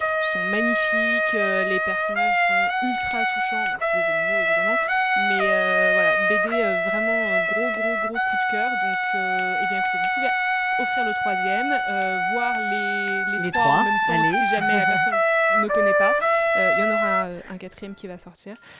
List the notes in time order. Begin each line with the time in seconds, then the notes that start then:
0.00 D#5
2.15 F5
2.69 F#5
3.80 E5
4.88 F#5
5.39 D#5
6.50 E5
8.14 F#5
13.52 A5
14.32 G5
14.60 F#5
15.11 E5
15.68 D5
16.20 E5